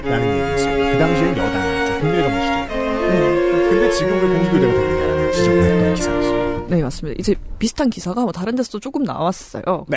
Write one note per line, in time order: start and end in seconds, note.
0.00 0.67 C#3
0.00 2.67 C#4
0.00 1.36 G#4
0.00 1.34 F5
0.70 1.00 C#4
1.00 1.33 C4
1.34 2.00 A#3
1.34 2.01 A#4
1.34 2.01 F#5
2.00 2.67 C#4
2.00 2.32 G#4
2.00 2.68 F5
2.32 2.65 A#4
2.67 3.33 A3
2.67 3.00 C4
2.67 3.64 C5
2.67 3.34 D#5
3.00 3.99 F4
3.33 4.00 A#3
3.33 4.68 C#5
3.64 3.97 A4
3.99 4.68 F#3
3.99 5.33 F#4
3.99 5.33 A#4
4.68 5.33 D#3
4.68 6.00 C5
5.33 6.00 F3
5.33 5.67 F4
5.33 5.98 A4
5.67 5.97 D#4
5.97 6.67 A#2
5.97 6.64 D4
5.97 6.65 F4
5.97 6.67 A#4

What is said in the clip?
라는 얘기였습니다. 그 당시엔 여당이었죠. 국민의 정부 시절입니다. 네. 그렇습니다. 근데 지금 왜 공수교대가 됐느냐라는 지적을 했던 기사였습니다. 네, 맞습니다. 이제 비슷한 기사가 뭐 다른 데서도 조금 나왔어요.